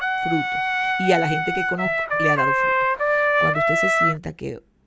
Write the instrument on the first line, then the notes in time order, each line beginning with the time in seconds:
trumpet
0.00 F#5
1.77 E5
2.09 D5
2.37 C5
2.99 D5
3.54 E5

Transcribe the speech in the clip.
frutos. Y a la gente que conozco le ha dado frutos. Cuando usted se sienta que